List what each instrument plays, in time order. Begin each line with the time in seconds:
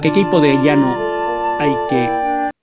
0.00 tuba D4, clarinet F4 D5, flute A5
0.64 tuba G3, flute A#5
0.95 tuba A3, flute A5
1.26 tuba A#3
1.59 tuba A3
1.88 tuba A#3, clarinet E4, flute G5
2.21 clarinet D4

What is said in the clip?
qué Keipo de Llano hay que